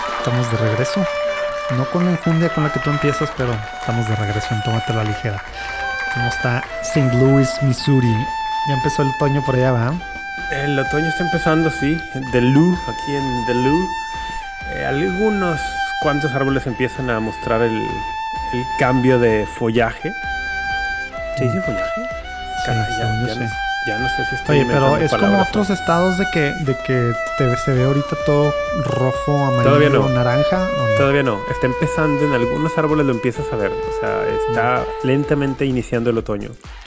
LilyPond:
\new Staff \with { instrumentName = "violin" } { \time 4/4 \tempo 4 = 54 d''2 e''4 fis''4~ | fis''4 g''4 e''4 a''4~ | a''4 g''2 a''4~ | a''4 g''2 a''4~ |
a''2 g''4 e''4 | fis''4 g''4 a''8 g''8 fis''4 | e''4 d''4 cis''4 d''8 cis''8 | b'2 a'2 | }